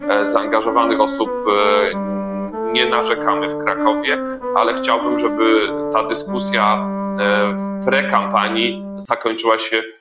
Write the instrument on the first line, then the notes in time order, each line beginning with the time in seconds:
bassoon
0.00 D4
0.63 C#4
1.23 B3
1.56 A3
1.91 G3
2.51 A3
3.14 D3
3.74 D4
4.06 C4
4.40 B3
4.68 C4
4.99 D4
5.63 D3
6.25 G3